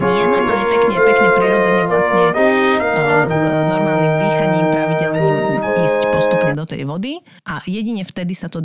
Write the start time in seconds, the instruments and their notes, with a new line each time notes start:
0.00 tuba C#4, trombone F4, horn G#4, trumpet C#5
0.47 tuba A#3, horn A#4
0.92 tuba A3, horn C5, trumpet F5
1.41 trumpet D#5
1.88 tuba A#3, horn A#4, trumpet D5
2.33 tuba C4, trombone D#4, horn G4, trumpet D#5
2.79 tuba A#3, horn A#4, trumpet F5
3.05 trombone D4
3.28 tuba D#3, trombone D#4, trumpet G5
5.13 tuba G3, trumpet A#5
5.61 tuba G#3, horn C5, trumpet G#5